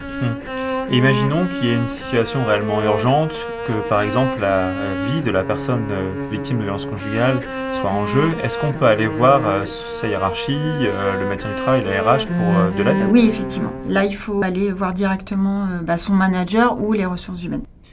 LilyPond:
\new Staff \with { instrumentName = "cello" } { \time 4/4 \tempo 4 = 137 cis'4 c'4 gis4 cis'4~ | cis'8 c'8 ais4 a4 ais4~ | ais4 c'4 cis'2 | cis1 |
cis'4 c'4 gis4 ais4 | dis2 ais2 | b2 c'4 a4 | f4 g4 c2 | }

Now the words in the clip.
Hum. Et imaginons qu'il y ait une situation réellement urgente, que par exemple la vie de la personne euh, victime de violence conjugale soit en jeu. Est-ce qu'on peut aller voir sa hiérarchie, le médecin du travail, la RH pour de l'aide? Oui, effectivement. Là, il faut aller voir directement bah, son manager ou les ressources humaines.